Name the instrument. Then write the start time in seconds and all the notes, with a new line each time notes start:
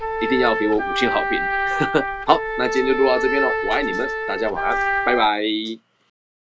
oboe
0.00 A4
0.78 G4
2.26 A4
4.55 G4